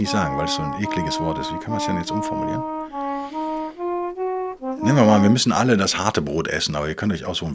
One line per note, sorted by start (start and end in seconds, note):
0.00 0.80 C#4
0.80 1.64 D#4
1.65 2.04 D4
2.04 2.88 D#4
2.88 3.30 C#4
3.30 3.72 D#4
3.74 4.13 F4
4.13 4.54 F#4
4.59 4.77 C4
4.77 4.98 D#4
4.98 5.40 C#4